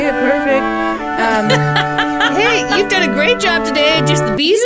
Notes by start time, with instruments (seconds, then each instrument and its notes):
0.00 double bass B3, cello D4, trumpet B4, flute G5
0.46 double bass A3, cello E4, trumpet C#5
0.95 cello D4, double bass D4, trumpet A4, flute F#5
1.45 double bass D3
1.96 double bass D4
2.20 double bass C#4
2.45 double bass B3, trumpet B4
2.67 double bass A3
2.92 double bass G3, flute E5
3.41 double bass A3, cello C#4, trumpet A4
3.90 double bass D3, cello F#4, flute D5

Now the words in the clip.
it perfect. Um, hey, you've done a great job today. Just the bee's